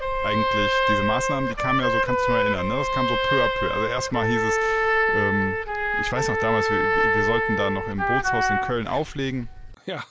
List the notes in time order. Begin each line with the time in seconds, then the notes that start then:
0.00 C5
1.56 D5
1.82 C5
2.06 B4
2.56 C5
4.13 A4
5.66 G#4
6.14 A4
7.98 G4
8.23 F#4